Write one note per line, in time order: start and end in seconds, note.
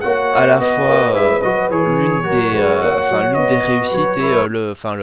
0.00 0.58 A#3
0.00 1.13 F#4
0.00 0.58 C#5
0.00 0.56 F#5
0.58 0.86 B3
0.58 2.24 B4
0.58 1.14 D#5
0.87 1.13 A#3
1.13 1.41 G#3
1.13 1.41 E4
1.13 1.41 E5
1.41 1.69 F#3
1.41 1.70 F#4
1.41 1.69 D#5
1.69 2.23 E3
1.69 2.23 G#4
1.69 2.81 C#5
2.23 2.51 F#3
2.23 4.17 F#4
2.23 2.52 A#4
2.51 2.79 G#3
2.51 2.79 B4
2.79 3.09 A#3
2.79 3.63 C#5
2.79 3.33 F#5
3.09 3.36 F#3
3.33 3.91 B3
3.33 3.89 D#5
3.64 4.20 B4
3.91 4.46 F#3
3.91 4.46 C#5
4.18 4.46 E4
4.18 4.46 A#4